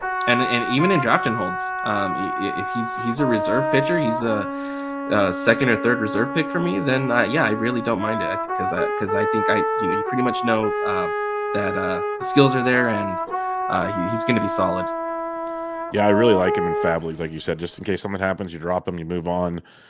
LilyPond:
\new Staff \with { instrumentName = "trombone" } { \time 4/4 \tempo 4 = 113 fis'4. f'8 fis'2~ | fis'2 dis'2 | cis'1~ | cis'2. e'4 |
fis'8 gis'8 a'2 fis'4 | gis'2. fis'4 | e'4 fis'4 e'2~ | e'2 dis'4 gis'4 | }